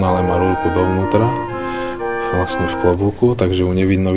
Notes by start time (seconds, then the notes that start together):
0.00 D#3 D#4 A#4 G5
0.50 D#4
0.75 G#5
0.98 D4 F4 A#5
1.47 C4 C5 G#5
1.98 A#3 D5 G5
2.45 C4 E4 C5
2.70 A#4